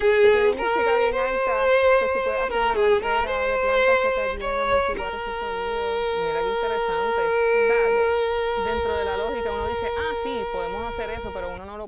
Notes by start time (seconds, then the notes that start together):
0.00 G#4
0.57 A#4
1.12 C5
2.49 A#4
2.75 G#4
3.02 A#4
3.26 C5
4.40 C#5
4.97 A#4